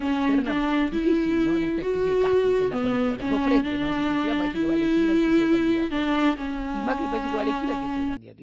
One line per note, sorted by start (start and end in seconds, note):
0.00 0.43 C#4
0.46 0.91 D4
0.92 1.81 E4
1.81 2.71 F#4
2.71 3.17 B3
3.20 3.63 C#4
3.63 4.54 D4
4.54 5.90 E4
5.90 6.36 D4
6.36 8.17 C#4